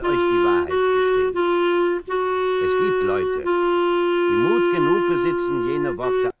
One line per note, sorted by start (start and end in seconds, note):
0.02 0.67 F4
0.67 1.32 F#4
1.32 2.01 F4
2.07 3.42 F#4
3.42 5.98 F4
5.98 6.30 F#4